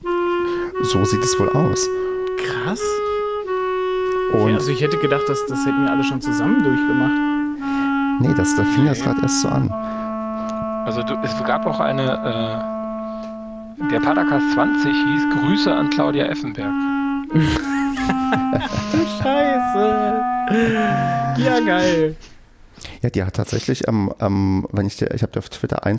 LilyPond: \new Staff \with { instrumentName = "clarinet" } { \time 4/4 \tempo 4 = 87 f'4 fis'2. | gis'4 fis'2 gis'4 | cis'4 d'2 cis'4 | d'4 cis'4 a2~ |
a1 | d'1 | cis'4 dis'8 cis'8 c'4 gis4 | b2 ais4 dis'4 | }